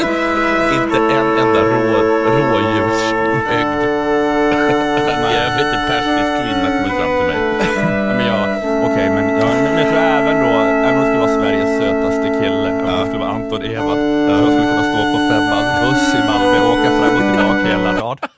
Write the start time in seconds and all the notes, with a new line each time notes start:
0.00 G#3 E4 B4 E5
0.89 A3 A4 C#5
2.57 A2
3.44 D3 D4 F#5
6.04 D4
6.45 C#4
6.87 B3 B4
7.31 A3
7.74 G3 E5
8.58 A3 C#4 A4
13.74 D3 D4 F#5
15.45 D4
15.89 C#4
16.30 B3 B4
16.74 A3
17.17 G3
17.61 F#3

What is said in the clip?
Inte en enda rå, rådjursögd, jag Nej. vet inte, persisk kvinna kommit fram till mig. Ja, men jag, okej, men, ja, men jag tror även då, även om det skulle vara Sveriges sötaste kille, även om det skulle vara Anton Ewald, tror jag skulle kunna stå på femmans buss i Malmö och åka fram och tillbaka hela dagen.